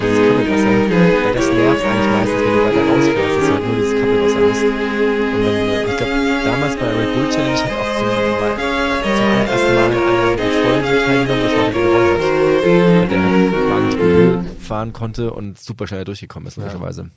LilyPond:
<<
  \new Staff \with { instrumentName = "violin" } { \time 4/4 \tempo 4 = 133 gis'4 ais'4 b'4 cis''4~ | cis''4 b'4 ais'4. gis'8~ | gis'1 | dis''4 f''2 dis''4~ |
dis''2. f''4 | dis''4 f''4 cis''4 dis''4 | f''4 dis''4 cis''4 c''4~ | c''4 ais'2 a'4 | }
  \new Staff \with { instrumentName = "violin" } { \time 4/4 dis'2 gis'4 g'8 gis'8 | ais'4 gis'2 g'4 | gis'1~ | gis'1~ |
gis'8 ais'8 c''2 cis''4~ | cis''4 c''4 ais'4 gis'4~ | gis'4. a'8 ais'2 | a'4 ais'4 fis'4 f'4 | }
  \new Staff \with { instrumentName = "viola" } { \time 4/4 b4 dis'2 e'4 | dis'2 e'4 dis'8 cis'8 | c'1~ | c'4 cis'2 dis'4~ |
dis'4 gis'2. | ais'4 f'2 dis'4 | cis'4 dis'4 f'4 fis'4 | f'8 dis'8 cis'4 c'2 | }
  \new Staff \with { instrumentName = "cello" } { \time 4/4 gis4 g4 f8 b8 ais8 gis8 | g4 gis4 cis4 dis4 | gis1~ | gis4 cis'2 c'4~ |
c'4 gis2 cis'4 | g4 a4 ais4 c'4 | cis'4 c'4 ais4 dis4 | f4 fis4 dis4 f4 | }
>>